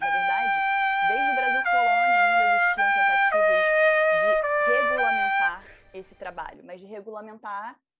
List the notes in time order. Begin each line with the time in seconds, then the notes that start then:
0.00 G5
1.64 F5
2.77 G5
3.31 D#5
4.42 D5
4.97 G5